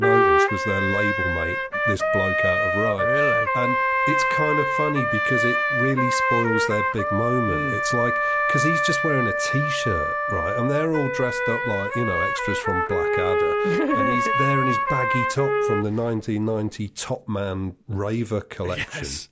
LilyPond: \new Staff \with { instrumentName = "trumpet" } { \time 4/4 \tempo 4 = 121 g'4 c''2~ c''8 d''8 | dis''2 d''4 c''4~ | c''2 d''2 | c''4 ais'8 c''8 d''2~ |
d''1~ | d''2 b'2 | cis''4 b'8 a'8 gis'2 | cis''2 c''4 gis'4 | }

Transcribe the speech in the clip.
notice was their label mate, this bloke out of Ride. Really? And it's kind of funny because it really spoils their big moment. Hmm. It's like, because he's just wearing a t shirt, right? And they're all dressed up like, you know, extras from Blackadder. and he's there in his baggy top from the 1990 Top Man Raver collection, Yes.